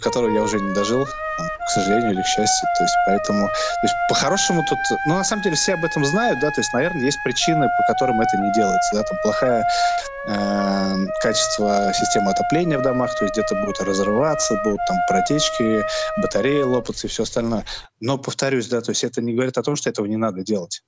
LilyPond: \new Staff \with { instrumentName = "flute" } { \time 4/4 \tempo 4 = 114 ais'4 cis''4 dis''4 f''4 | fis''4 f''4 dis''4 f''4 | g''2 gis''2~ | gis''2 f''4 fis''4 |
f''4 dis''4 f''4 cis''4~ | cis''4 dis''4 f''2 | dis''2 cis''4 dis''4 | f''4 dis''2 cis''4 | }